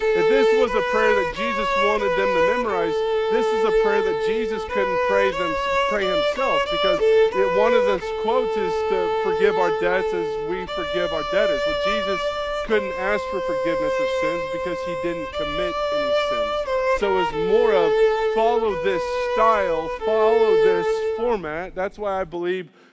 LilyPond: \new Staff \with { instrumentName = "violin" } { \time 4/4 \tempo 4 = 90 a'4 b'4 cis''4 b'4 | a'2. b'4 | cis''4 d''8 cis''8 d''8 a'8 b'4 | a'1 |
d''2. c''4~ | c''2. d''4~ | d''4 c''8 ais'8 a'2 | b'2 a'2 | }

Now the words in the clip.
If this was a prayer that Jesus wanted them to memorize, this is a prayer that Jesus couldn't pray, them, pray himself. Because it, one of the quotes is to forgive our debts as we forgive our debtors. Well, Jesus couldn't ask for forgiveness of sins because he didn't commit any sins. So it was more of follow this style, follow this format. That's why I believe